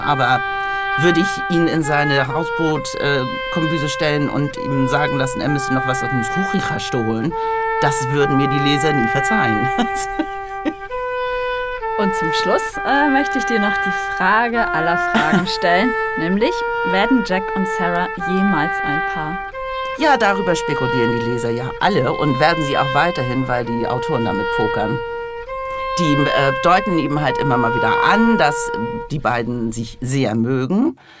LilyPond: \new Staff \with { instrumentName = "oboe" } { \time 4/4 \tempo 4 = 66 g'2 gis'8 ais'8 c''4~ | c''4 b'4 g'2 | a'4 g'2. | b'4 a'4 g'2 |
f'4 a'4 ais'4 a'4 | g'4. c''8 ais'2 | c''2 ais'2 | c''2 ais'2 | }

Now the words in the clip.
Aber würde ich ihn in seine Hausboot-Kombüse äh, stellen und ihm sagen lassen, er müsste noch was aus dem Ruchichaste holen. Das würden mir die Leser nie verzeihen. und zum Schluss äh, möchte ich dir noch die Frage aller Fragen stellen, nämlich, werden Jack und Sarah jemals ein Paar? Ja, darüber spekulieren die Leser ja alle und werden sie auch weiterhin, weil die Autoren damit pokern die äh, deuten eben halt immer mal wieder an, dass die beiden sich sehr mögen.